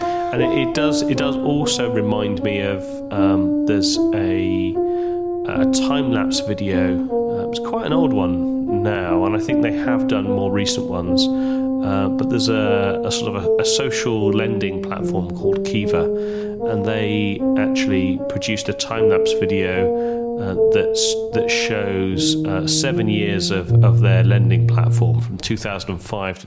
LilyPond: \new Staff \with { instrumentName = "tuba" } { \time 4/4 \tempo 4 = 76 f'8 e'8 d'8 c'8 b4 cis'4 | d'4 e'4 f'4 c'4 | cis'8 c'8 ais4 c'4 f'8 e'8 | d'8 c'8 b4 c'2 |
ais4 a4 g4 f8 g8 | gis4 ais4 c'4 cis'4 | a4 ais4 a4 ais4 | dis4 f4 ais,2 | }